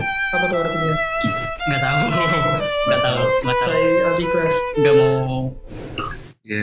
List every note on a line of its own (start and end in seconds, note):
0.00 0.53 G5
0.53 1.58 E5
1.59 2.10 F5
2.10 2.59 E5
2.59 3.12 D5
3.16 3.42 C5
3.43 3.68 B4
3.68 4.21 C5
4.21 4.73 B4
4.73 5.26 A4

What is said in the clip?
apa tuh artinya Nggak tahu, nggak tahu, nggak tahu. saya aldi kelas Nggak mau. Iya.